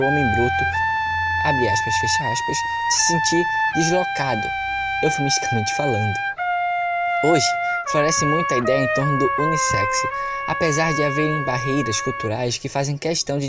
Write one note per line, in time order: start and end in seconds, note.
0.00 0.72 G5
0.72 2.22 A5
2.22 2.97 A#5
2.97 3.72 A5
3.72 6.35 G5
6.37 7.85 F5
7.85 8.60 C#5
8.64 9.01 D#5
9.01 9.39 C#5
9.39 10.10 C5
10.10 12.35 C#5